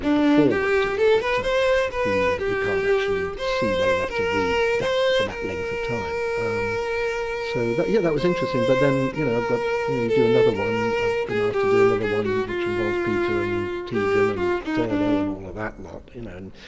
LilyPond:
\new Staff \with { instrumentName = "violin" } { \time 4/4 \tempo 4 = 125 d'4 g'4 a'8 b'8 c''4 | b'4 g'2 c''4~ | c''8 ais'4. c''4 ais'4~ | ais'1~ |
ais'4 c''2 ais'4~ | ais'4 a'4 ais'4. gis'8 | g'4 gis'8 fis'8 f'2~ | f'4 g'4 f'8 dis'8 d'4 | }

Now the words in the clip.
little forward to it, but uh, he uh, he can't actually see well enough to read that for that length of time. So that, yeah, that was interesting. But then you know, I've got you know, you do another one. I've been asked to do another one which involves Peter and Tegan and Turlough and all of that lot. You know, and